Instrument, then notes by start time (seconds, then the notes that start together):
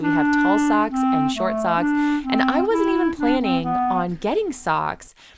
clarinet
0.00 D4
0.88 C4
1.34 A3
1.76 D4
2.22 C4
2.69 E4
3.15 D4
3.38 C4
3.61 B3